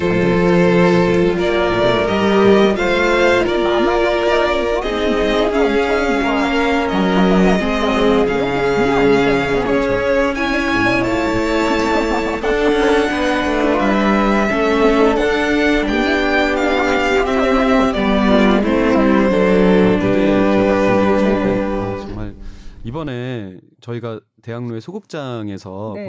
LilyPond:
<<
  \new Staff \with { instrumentName = "violin" } { \time 4/4 \tempo 4 = 87 c''2 d''4 dis''4 | f''4 d''2 dis''4 | f''2 dis''2 | f''2 cis''4 gis''4 |
a''2 fis''2 | e''2 fis''4 g''4 | f''4 e''4 d''4 c''4~ | c''4 b'2. | }
  \new Staff \with { instrumentName = "violin" } { \time 4/4 a'2 ais'2 | c''4 ais'2 gis'4~ | gis'4 ais'2 gis'4~ | gis'2. cis''4~ |
cis''2 a'4 b'4~ | b'4 a'2 g'4~ | g'2~ g'8 f'8 e'4 | a'4 g'2. | }
  \new Staff \with { instrumentName = "viola" } { \time 4/4 f'2. g'4 | f'2. dis'4 | cis'2. c'4 | cis'2. e'4~ |
e'2 d'2~ | d'4 cis'4 d'2~ | d'4 c'4 b4 c'4 | d'1 | }
  \new Staff \with { instrumentName = "cello" } { \time 4/4 f2 ais8 a8 g4 | a4 ais2 c'4 | cis'4 ais4 fis4 gis4 | cis2 cis'2 |
a2 d'8 cis'8 b8 a8 | g4 a4 d'4 b4~ | b4 c'4 g4 a8 g8 | fis4 g2. | }
>>